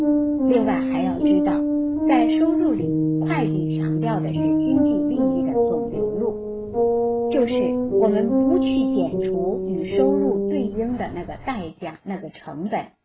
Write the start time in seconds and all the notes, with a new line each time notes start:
0.00 D4
0.37 C4
1.19 D4
1.96 D#4
2.78 D#3
4.35 D#4
4.74 D4
5.16 C4
5.52 A#3
5.94 G#3
6.73 A#3
7.49 B3
7.90 G3
8.28 C4
9.10 F#3
9.90 G3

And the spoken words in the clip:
另外还要知道，在收入里，会计强调的是经济利益的总流入，就是我们不去减除与收入对应的那个代价、那个成本，